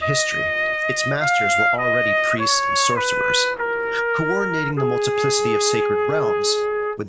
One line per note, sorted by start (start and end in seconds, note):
0.01 1.19 D#5
1.20 1.78 F5
1.78 2.37 D#5
2.38 2.96 C#5
2.96 3.55 B4
3.58 4.76 A#4
4.76 6.98 G#4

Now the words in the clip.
history, its masters were already priests and sorcerers, coordinating the multiplicity of sacred realms with